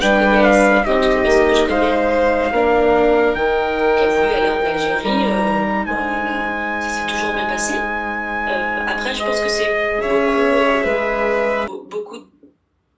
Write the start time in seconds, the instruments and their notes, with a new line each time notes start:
0.00 bassoon G3, viola D4, violin B4, trumpet G5
0.43 trumpet F5
0.84 bassoon C4, viola D#4, violin G4, trumpet D#5
1.25 bassoon A#3
1.69 bassoon G#3, violin C5, trumpet F5
2.51 bassoon A#3, viola D4, violin A#4
3.34 bassoon D#3, viola D#4, trumpet G5
5.03 bassoon G3, trumpet A#5
5.85 bassoon G#3, violin C5, trumpet G#5
9.19 viola G#4, trumpet D#5
10.01 bassoon C#4, violin C#5, trumpet E5
10.84 bassoon G#3, violin B4